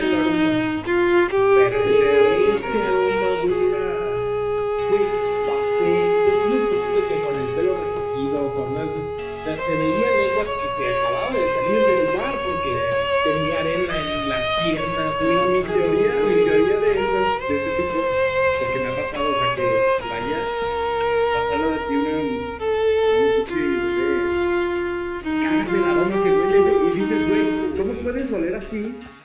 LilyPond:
\new Staff \with { instrumentName = "violin" } { \time 4/4 \tempo 4 = 69 dis'4 f'8 g'8 gis'4 ais'4 | gis'1~ | gis'2. c''4 | cis''4 c''4 cis''2 |
dis''4 cis''4 gis'4. ais'8 | c''2 cis''8 c''8 ais'4~ | ais'2 a'4 f'4~ | f'4 dis'8 f'8 g'4 dis'4 | }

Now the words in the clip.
el aroma. Pero, Pero este este aroma, güey, era. Güey, pasé. ¿cómo es posible que con el pelo recogido, con el- se veía leguas que se acababa de salir del bar porque tenía arena en las piernas. Mi, la mi mano, teoría, güey. mi teoría de esas, de ese tipo, porque me ha pasado, o sea que vaya, pasa lo de ti una, una muchacha y huele. Te cagas del aroma que huele, Sí, güey. Y dices, güey, ¿cómo puedes oler así?